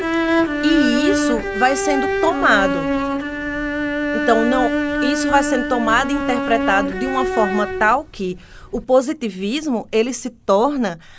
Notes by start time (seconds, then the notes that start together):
0.00 E4
0.45 D4
1.39 G4
2.30 C#4
3.20 D4
5.98 C#4
6.92 F#4